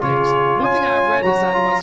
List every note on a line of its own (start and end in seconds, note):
0.00 0.59 C#3
0.00 1.21 F4
0.00 0.60 G#4
0.00 0.62 C#5
0.59 1.19 C#4
0.59 1.81 C#5
0.59 1.22 G#5
1.22 1.81 F#3
1.22 1.52 F#4
1.22 1.81 A#5
1.52 1.81 F4